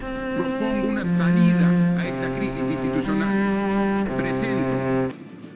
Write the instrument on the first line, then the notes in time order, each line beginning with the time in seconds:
cello
0.01 C4
1.03 F3
2.03 C3
3.04 G3
4.08 C3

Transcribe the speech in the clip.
propongo una salida a esta crisis institucional. Presento